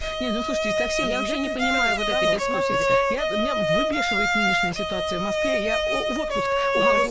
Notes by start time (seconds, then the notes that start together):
0.01 D#5
1.58 F5
1.97 D#5
2.38 C#5
3.17 D#5
3.92 F5
4.75 D#5
6.29 C#5